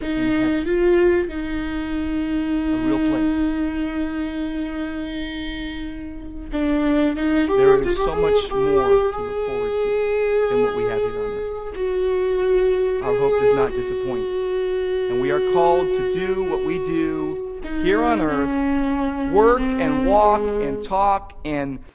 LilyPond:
\new Staff \with { instrumentName = "viola" } { \time 4/4 \tempo 4 = 92 dis'4 f'4 dis'2~ | dis'1~ | dis'2 d'4 dis'8 g'8 | f'16 g'16 gis'8 g'4 gis'2~ |
gis'2 fis'2 | gis'4 fis'2.~ | fis'2. dis'4 | cis'2 c'4 gis4 | }